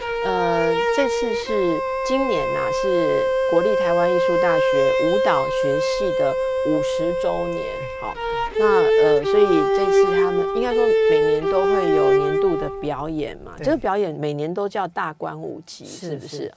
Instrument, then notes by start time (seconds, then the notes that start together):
violin
0.00 A#4
1.46 C5
8.14 A#4
8.54 A4
9.23 G4
10.69 A4
11.41 G4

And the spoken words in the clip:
呃，这次是今年呐、是国立台湾艺术大学舞蹈学系的五十周年。好，那呃，所以这次他们应该说每年都会有年度的表演嘛，对这个表演每年都叫大观舞集，是是不是是？